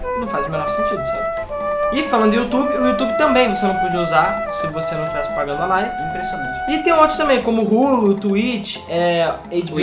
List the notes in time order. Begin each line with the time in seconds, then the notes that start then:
0.02 B4
0.24 C#5
0.51 D5
0.96 E5
1.49 D5
1.95 C#5
2.50 D5
2.99 E5
3.47 F#5
3.96 E5
4.45 D5
4.72 E5
5.47 F#5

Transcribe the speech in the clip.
não faz o menor sentido, sabe? E falando do YouTube, o YouTube também você não podia usar se você não estivesse pagando a live. Impressionante. E tem outros também, como Hulu, Twitch, é, HBO.